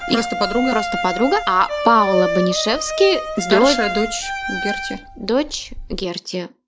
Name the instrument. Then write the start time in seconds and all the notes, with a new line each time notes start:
violin
0.00 F5
1.69 D5
2.53 D#5
3.38 F5
4.21 G5